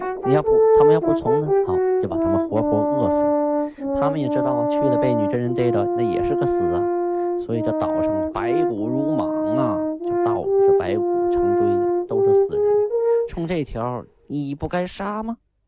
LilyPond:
\new Staff \with { instrumentName = "horn" } { \time 4/4 \tempo 4 = 144 fis'8 g'8 a'4. e'8 a'8 g'8 | fis'4 e'4 d'2~ | d'4 cis'4 d'2~ | d'4 f'2.~ |
f'2 dis'2 | f'4 dis'2. | f'4 g'4 f'2~ | f'4 g'4 gis'4 ais'4 | }